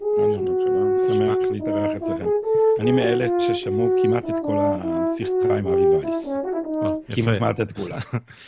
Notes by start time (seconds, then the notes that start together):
0.00 G#4
0.36 F#4
1.59 D#4
2.01 E4
2.22 G#4
2.43 A4
2.81 G#4
3.01 F#4
3.20 F4
3.61 F#4
4.23 E4
4.42 D4
4.80 E4
5.21 F#4
5.64 G4
6.03 E4
6.24 C#4
6.43 F#4
6.53 E4
6.63 D#4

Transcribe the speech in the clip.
אהלן, שלום. שמח להתארח אצלכם. אני מאלה ששמעו כמעט את כל השיחה עם אבי וייס. כמעט את כולה.